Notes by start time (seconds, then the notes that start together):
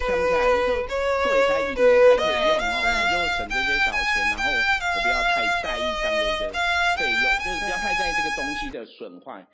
0.00 B4
0.88 C#5
1.75 B4
2.17 D#5
2.59 F5
3.50 G5
3.92 G#5
4.37 G5
4.80 F5
5.63 D#5
6.53 F5
6.96 G5
7.39 G#5